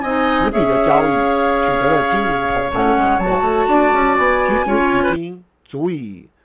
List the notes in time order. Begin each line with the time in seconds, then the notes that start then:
0.00 C4 D#4 D#5 G#5
0.49 C#4 G#4 C#5 E5
1.01 F5
2.72 A3 C#4 F#5
2.96 G#3
3.18 F#3 F#4 A5
3.41 A3
3.68 D4 D5
3.92 C#4
4.17 B3 G#5
4.64 C#4 F4 C#5
5.03 B4